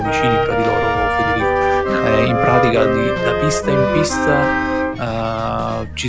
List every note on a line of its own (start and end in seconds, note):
0.00 0.47 D#3
0.00 1.39 A#4
0.00 0.48 D#5
0.00 0.45 G5
0.48 1.38 A#3
0.48 1.83 D5
0.48 1.38 F5
1.38 1.83 B3
1.38 2.29 G4
1.38 1.83 G5
1.83 2.50 C4
1.83 2.28 C5
1.83 2.27 D#5
2.27 2.71 G#4
2.27 2.73 D5
2.27 2.72 F5
2.50 2.73 B3
2.71 3.15 C4
2.71 3.16 G4
2.71 3.62 C5
2.71 2.95 D#5
2.95 3.18 D5
3.15 3.60 F3
3.15 3.64 G#4
3.15 3.64 D#5
3.62 4.07 G3
3.62 3.87 G4
3.62 4.07 B4
3.62 4.08 D5
3.88 4.08 F4
4.07 4.97 C4
4.07 4.98 D#4
4.07 4.99 G4
4.07 4.98 C5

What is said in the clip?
vicini fra di loro, Federico. Eh, eh in pratica di, da pista in pista Uh, ci